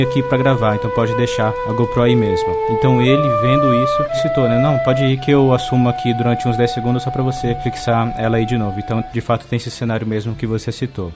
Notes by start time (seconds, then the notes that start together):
0.00 B4
2.04 A4
3.05 D5
4.07 E5
5.09 F#5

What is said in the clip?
aqui para gravar, então pode deixar a GoPro aí mesmo". Então ele vendo isso, citou, né? "Não, pode ir que eu assumo aqui durante uns 10 segundos só para você fixar ela aí de novo. Então, de fato, tem esse cenário mesmo que você citou.